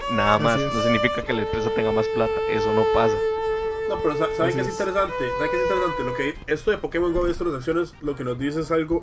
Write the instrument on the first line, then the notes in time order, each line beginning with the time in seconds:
violin
0.00 C#5
0.39 D5
1.26 A4
5.08 B4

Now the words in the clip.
Nada más. es. No significa que la empresa tenga más plata. Eso no pasa. No, pero sa- ¿saben qué es, es. interesante? ¿Saben qué es interesante? Lo que, esto de Pokémon Go y las acciones, lo que nos dice es algo,